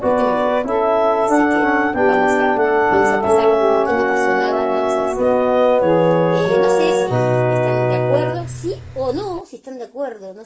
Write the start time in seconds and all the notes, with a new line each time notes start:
0.00 B3 F#4 B4 D5
0.63 C#4 E4 A4 E5
1.28 D4 F#5
1.61 C#4
1.94 B3 D4 G4 G5
2.55 A3 A4 F#5
2.91 G3
3.21 A3 C#4 E5
3.56 G4
3.85 A#3 F#4 F#5
4.50 E5
5.15 B3 D#5
5.80 E3 G#4 C#5
6.45 F#3 A#3 F#4
7.10 B2 D#4 B4